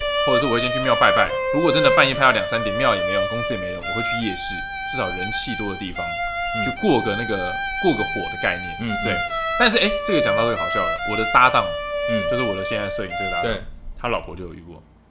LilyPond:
\new Staff \with { instrumentName = "violin" } { \time 4/4 \tempo 4 = 142 d''4 dis''4 d''4 c''4~ | c''4 d''2.~ | d''4 f''4 g''2~ | g''2 f''2 |
g''1~ | g''4 f''4 e''4 d''4~ | d''4 e''4 f''4 d''4~ | d''2. f''4 | }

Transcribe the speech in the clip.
或者是我会先去庙拜拜。如果真的半夜拍到两三点，庙也没有，公司也没人，我会去夜市，至少人气多的地方，嗯就过个那个过个火的概念。嗯，对。但是哎、这个讲到这个好笑了，我的搭档嗯，就是我的现在摄影这个搭档对，他老婆就有遇过。